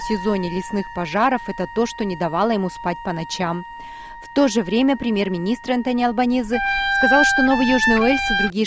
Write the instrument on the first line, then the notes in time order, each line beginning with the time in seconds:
oboe
0.00 A#5
6.52 G5
7.50 A5
8.00 G5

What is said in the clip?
сезоне лесных пожаров– это то, что не давало ему спать по ночам. В то же время премьер-министр Антони Албанезы сказал, что Новый Южный Уэльс и другие